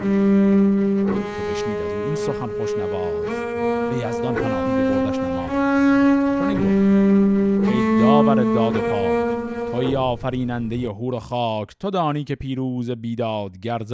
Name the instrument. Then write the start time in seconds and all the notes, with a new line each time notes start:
double bass
0.00 G3
1.12 G#3
3.28 A#3
4.39 C4
5.47 C#4
6.57 G3
7.66 A3
8.76 A#3